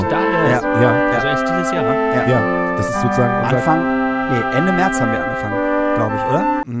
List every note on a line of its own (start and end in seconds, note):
0.00 0.59 A3
0.00 0.59 E4
0.00 0.58 A4
0.00 0.59 C5
0.59 1.17 B3
0.59 1.17 D4
0.59 1.75 G4
0.59 1.18 D5
1.17 1.74 C4
1.17 2.89 C4
1.17 2.31 E5
1.74 2.32 A3
1.74 2.90 A4
2.31 2.91 F3
2.31 3.44 D5
2.89 3.48 G3
2.89 3.47 B3
2.89 6.63 G4
3.44 4.91 C3
3.44 5.49 C4
3.44 5.46 E5
4.91 5.48 C4
5.48 6.06 B3
5.48 6.07 D4
5.48 6.07 D5
6.06 6.63 C4
6.06 6.35 C4
6.06 6.63 A5
6.35 6.63 D4